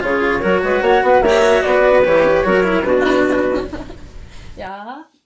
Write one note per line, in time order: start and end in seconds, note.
0.00 0.42 C#3
0.00 0.41 F4
0.00 0.40 G#4
0.00 0.83 C#5
0.40 0.63 F#3
0.40 1.22 F#4
0.40 0.60 A#4
0.63 0.81 G#3
0.63 0.83 B4
0.81 1.01 A#3
0.81 1.03 C#5
0.81 1.22 F#5
1.02 1.20 B3
1.02 1.23 B4
1.20 1.61 A#3
1.20 1.42 G4
1.20 1.63 C#5
1.20 1.62 E5
1.42 2.03 F#4
1.62 2.05 B3
1.62 2.45 B4
1.62 2.03 D5
2.04 2.44 E3
2.04 2.44 G4
2.04 2.83 C#5
2.44 2.83 F#3
2.44 2.63 F#4
2.44 2.85 A#4
2.63 2.83 E4
2.83 3.64 B2
2.83 3.66 D4
2.83 3.67 F#4
2.83 3.64 B4